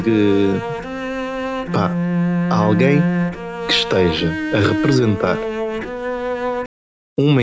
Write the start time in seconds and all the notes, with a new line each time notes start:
0.00 A#3
0.83 C4
1.66 F3
3.34 A#3
4.18 D#4
4.98 A3
5.83 B3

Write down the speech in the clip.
que pá, alguém que esteja a representar uma